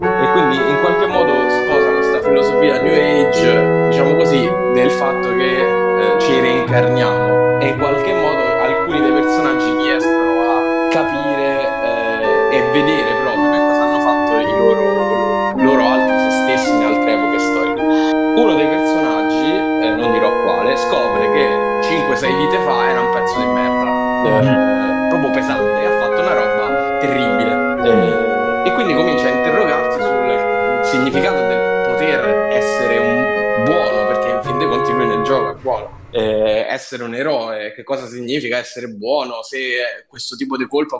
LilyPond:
<<
  \new Staff \with { instrumentName = "trumpet" } { \time 4/4 \tempo 4 = 54 cis''4 d''4 e''2 | cis''2 b'4 e''4 | fis''4 gis''2 a''4~ | a''4 ais''4 a''8 g''8 f''4 |
g''2 gis''2 | ais''4 b''8 ais''8 gis''4. fis''8 | f''4 fis''4 dis''4 f''4 | fis''4 dis''2 cis''4 | }
  \new Staff \with { instrumentName = "horn" } { \time 4/4 a'8 gis'8 fis'4 b'8 a'8 gis'4 | fis'4. e'8 dis'4 gis'8 ais'8 | b'2 cis''2 | d''2 c''4. ais'8~ |
ais'2 b'2 | ais'4 dis''2 c''4 | cis''2 b'2 | cis''2 c''4 gis'4 | }
  \new Staff \with { instrumentName = "trombone" } { \time 4/4 fis'8 e'8 d'8 cis'8 b2~ | b4 ais4 b4 e'4 | fis'4 e'2 g'4 | fis'4 g'8 f'8 dis'4 f'4 |
dis'2 f'2 | fis'2 dis'4 gis'4~ | gis'4 fis'2 gis'4 | ais'4 gis'4. fis'8 f'4 | }
  \new Staff \with { instrumentName = "tuba" } { \time 4/4 fis4 b8 a8 gis8 fis8 e4 | fis2 b,4 cis'4 | dis'4 e'4 cis'4 a4 | d'4 g4 c'4 d'4 |
dis'2 ais4 gis4 | fis4 b4 c'4 gis4 | cis'8 b8 ais4 b8 ais8 gis4 | fis4 gis2 cis4 | }
>>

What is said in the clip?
e quindi in qualche modo sposa questa filosofia New Age, diciamo così, del fatto che eh, ci reincarniamo e in qualche modo alcuni dei personaggi riescono a capire eh, e vedere proprio che cosa hanno fatto i loro, lo, loro altri se stessi in altre epoche storiche. Uno dei personaggi, eh, non dirò quale, scopre che 5-6 vite fa era un pezzo di merda mm-hmm. proprio pesante e ha fatto una roba terribile. Mm. e quindi comincia a interrogarsi sul significato del poter essere un buono, perché in fin dei conti lui nel gioco è buono, eh, essere un eroe, che cosa significa essere buono, se questo tipo di colpa